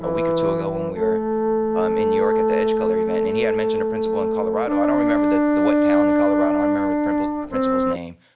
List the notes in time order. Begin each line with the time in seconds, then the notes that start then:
0.00 E3
0.94 A3
4.66 D4
7.50 C4